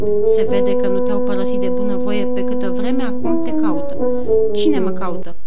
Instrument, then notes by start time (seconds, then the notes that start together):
tuba
0.00 G#3
0.21 A3
0.47 B3
3.24 E4
3.48 D#4
3.70 C#4
3.99 B3
4.26 A3
4.48 G#3
4.74 F#3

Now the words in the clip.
Se vede că nu te-au părăsit de bunăvoie pe câtă vreme acum te caută. Cine mă caută?